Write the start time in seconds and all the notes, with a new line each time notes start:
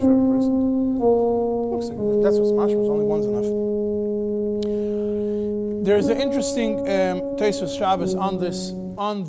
0.00 C4
1.00 A#3
1.97 G#3
6.00 C#4
8.00 F#3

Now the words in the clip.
for every person. Just one? Looks like that's what's mashmas. Only one's enough. There's an interesting um, Tesos Shabbos on this on